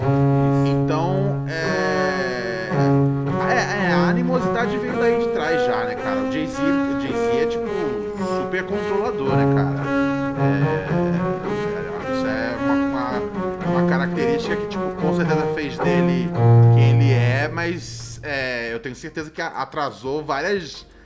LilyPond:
\new Staff \with { instrumentName = "double bass" } { \time 4/4 \tempo 4 = 110 cis2. fis4~ | fis4 cis4 fis4 f4 | fis8 gis8 ais4 b4 c'4 | cis'4 ais4 gis4 fis4 |
gis4 cis4 cis'4 cis8 dis8 | f8 fis8 gis4 c'4 cis'4 | gis8 fis8 f4 ais8 gis8 fis8 f8 | dis4 f4 ais,2 | }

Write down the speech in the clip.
Isso. Então, é... É, é, a animosidade veio daí de trás já, né, cara? O Jay-Z o Jay-Z é, tipo, super controlador, né, cara? É... é, Isso é uma, uma- é uma característica que, tipo, com certeza fez dele quem ele é, mas é, eu tenho certeza que atrasou várias...